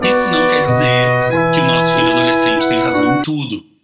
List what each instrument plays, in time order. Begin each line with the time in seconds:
0.00 tuba B3, trombone F#4, horn B4, trumpet D5
0.66 tuba B2, trumpet D#5
1.29 tuba E3, trombone E4, trumpet G#5
1.98 tuba E4
2.59 trumpet F#5
2.92 tuba D4, trombone F#4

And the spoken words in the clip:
Isso não quer dizer que o nosso filho adolescente tem razão em tudo